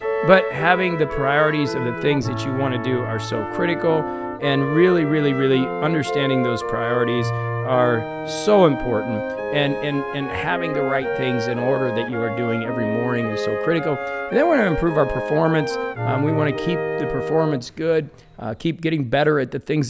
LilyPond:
<<
  \new Staff \with { instrumentName = "trumpet" } { \time 4/4 \tempo 4 = 109 e''2 cis''4 b'4 | a'1 | d''4 e''4 f''2 | d''2 g''2~ |
g''4 gis''2 dis''8 f''8 | g''4 gis''4 f''4 dis''4~ | dis''4 f''4 g''4 gis''4 | g''4 f''8 dis''2~ dis''8 | }
  \new Staff \with { instrumentName = "horn" } { \time 4/4 cis''4 b'4. a'4 gis'8 | e'2 f'2 | ais'2 a'4 c''4 | ais'1 |
c''2 gis'8 ais'8 c''4 | cis''4 c''4 cis''4 gis'4 | c''4 cis''2 c''4 | ais'4 gis'8 g'2~ g'8 | }
  \new Staff \with { instrumentName = "trombone" } { \time 4/4 a'4 e'2~ e'8. d'16 | cis'2 d'2 | f'4 g'4 c'4 f'4~ | f'2 dis'2~ |
dis'2 f'8 fis'8 gis'4 | ais'4 dis'4 cis'4 dis'4 | gis'2 ais'4 dis'4~ | dis'8 c'8 d'4 ais2 | }
  \new Staff \with { instrumentName = "tuba" } { \time 4/4 a4 gis4 a4 e4 | a,2 d'4 c'4 | ais8 a8 g4 f4 a4 | ais4 ais,4 dis4 dis'4 |
c'4 gis4 cis'4 c'4 | ais4 gis4 ais4 c'4 | gis4 cis'4 ais4 gis4 | ais4 ais,4 dis2 | }
>>